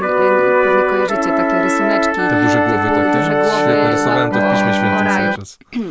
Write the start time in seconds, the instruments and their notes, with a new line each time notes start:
0.00 bassoon B3, horn F#4, trumpet B4 D5
1.08 bassoon C#4, horn E4, trumpet A4 E5
2.15 bassoon D4, horn D4, trumpet F#5
3.22 bassoon D3
4.29 bassoon G3, trumpet B4 G5